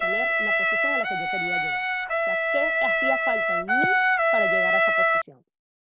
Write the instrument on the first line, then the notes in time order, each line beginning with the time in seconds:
trumpet
0.00 E5
1.04 F#5
2.09 E5
3.67 F#5
4.17 E5